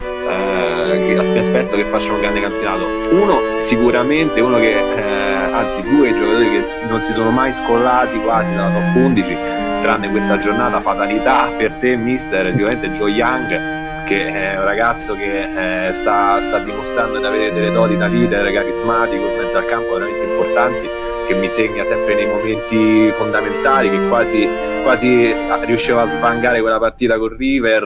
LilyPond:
<<
  \new Staff \with { instrumentName = "violin" } { \time 4/4 \tempo 4 = 72 d''2. cis''4~ | cis''4 d''4 dis''4 ais''4 | g''2 gis''4 f''4 | g''4 f''4 g''2~ |
g''2. f''4 | dis''2 d''2 | c''4 d''4 c''4 d''4 | e''4 f''2 g''4 | }
  \new Staff \with { instrumentName = "violin" } { \time 4/4 b'4 a'4 b'4 a'4~ | a'4 g'2 ais'4~ | ais'4 c''2 ais'4~ | ais'1~ |
ais'1 | c''2 ais'2 | c''4 ais'4 c''4 ais'4~ | ais'4 c''4 ais'2 | }
  \new Staff \with { instrumentName = "viola" } { \time 4/4 fis'2 e'2~ | e'4 d'4 c'4 f'4 | dis'2. d'4 | dis'4 d'4 dis'2~ |
dis'2. f'4 | g'4 f'2.~ | f'1 | g'4 f'8 dis'8 d'4 ais4 | }
  \new Staff \with { instrumentName = "cello" } { \time 4/4 b4 fis4 gis4 a4~ | a4 b4 c'4 d'4 | dis'4 c'4 f4 ais8 gis8 | g8 gis8 ais4 dis2~ |
dis2 dis'4 d'4 | c'4 f4 ais2 | a4 ais4 a4 ais4 | a8 g8 a4 ais4 dis4 | }
>>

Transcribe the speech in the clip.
Eh, mi aspetto che facciano un grande campionato. Uno, sicuramente, uno che, eh, anzi, due giocatori che non si sono mai scollati quasi dalla top 11, tranne questa giornata, fatalità per te, mister, sicuramente Joe Young che è un ragazzo che eh, sta, sta, dimostrando di avere delle doti da leader carismatico in mezzo al campo veramente importanti, che mi segna sempre nei momenti fondamentali, che quasi, quasi riusciva a svangare quella partita con River